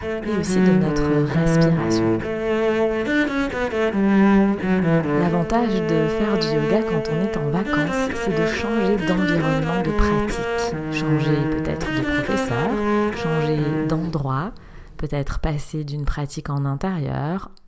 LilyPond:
\new Staff \with { instrumentName = "cello" } { \time 4/4 \tempo 4 = 137 a8 gis8 fis4 d4 e4 | a,4 a2 d'8 cis'8 | b8 a8 g4. fis8 e8 d8 | a1~ |
a4. d'8 c'8 ais8 a8 ais8~ | ais8 dis'8 d'8 c'8 ais8 gis4 ais8~ | ais8 dis2~ dis8 dis'8 d'8 | c'8 ais8 gis4 ais4 dis4 | }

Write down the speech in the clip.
et aussi de notre respiration. L'avantage de faire du yoga quand on est en vacances, c'est de changer d'environnement de pratique changer peut-être de professeur, changer d'endroit, peut-être passer d'une pratique en intérieur